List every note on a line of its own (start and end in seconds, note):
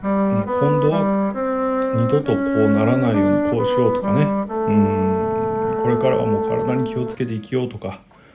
0.02 0.45 G3
0.45 0.90 B3
0.90 1.33 G3
1.33 2.23 C4
2.23 3.12 C#4
3.12 3.56 D4
3.56 4.01 B3
4.01 4.46 G3
4.48 7.15 A3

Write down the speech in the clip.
もう今度は二度とこうならないようにこうしようとかね。うんこれからはもう体に気をつけて生きようとか